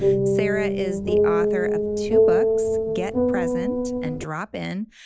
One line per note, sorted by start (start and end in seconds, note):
0.00 1.05 G3
1.06 2.10 G#3
2.10 3.14 A3
3.14 4.19 B3